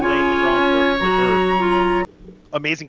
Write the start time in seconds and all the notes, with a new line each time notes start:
0.00 C#3 F4 C#5 G#5
0.51 C#4
0.99 F#3 F#4 A#5
1.57 F4